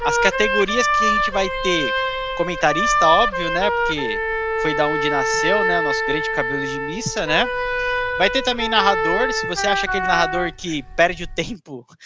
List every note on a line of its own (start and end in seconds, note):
0.00 0.31 A#4
0.31 0.64 C5
0.67 1.32 D5
1.32 2.63 C5
2.66 3.31 D5
3.31 3.60 C5
3.60 3.93 A#4
3.96 7.25 A4
7.25 8.57 B4
8.58 9.55 A4
9.55 9.85 G4
9.85 10.51 F#4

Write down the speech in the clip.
As categorias que a gente vai ter comentarista, óbvio, né? Porque foi da onde nasceu, né? O nosso grande cabelo de missa, né? Vai ter também narrador. Se você acha aquele narrador que perde o tempo